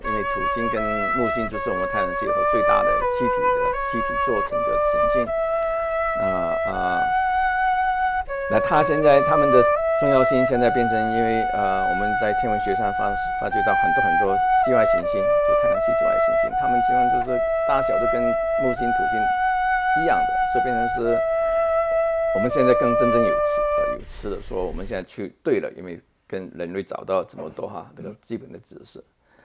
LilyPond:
\new Staff \with { instrumentName = "flute" } { \time 4/4 \tempo 4 = 80 cis''4 e''4 cis''4 d''4 | b'4 cis''4 d''4 e''4~ | e''4 fis''2 cis''4 | d''4 e''4 fis''2~ |
fis''2 g''4 fis''8 e''8 | d''4 e''4 fis''4 e''4~ | e''4 fis''2. | e''2 d''2 | }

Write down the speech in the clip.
因为土星跟木星就是我们太阳系里头最大的气体的气体做成的行星。那啊，那它现在它们的重要性现在变成，因为呃我们在天文学上发发觉到很多很多系外行星，就太阳系之外的行星，它们基本上就是大小都跟木星、土星一样的，所以变成是。我们现在更真正有吃呃有吃的说，我们现在去对了，因为跟人类找到这么多哈这个基本的知识。